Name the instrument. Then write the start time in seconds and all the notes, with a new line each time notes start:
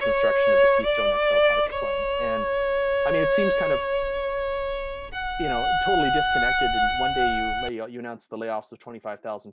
violin
0.00 C#5
0.83 D5
1.71 C#5
5.11 F#5